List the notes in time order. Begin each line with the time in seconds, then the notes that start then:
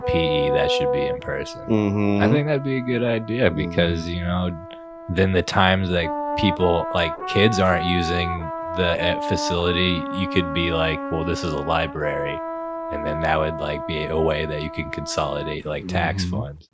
0.00 B3
1.18 E4
5.99 D4
6.58 E4
7.19 F#4
8.39 E4
8.98 D4
9.61 C#4
11.98 E4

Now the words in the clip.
PE that should be in person. Mm-hmm. I think that'd be a good idea because you know then the times that people like kids aren't using the eh, facility you could be like well this is a library and then that would like be a way that you can consolidate like tax Mhm. funds